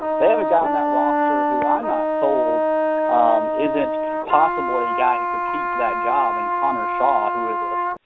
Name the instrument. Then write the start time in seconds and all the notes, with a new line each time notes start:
trombone
0.00 D#4
0.63 D4
1.81 D#4
4.29 F4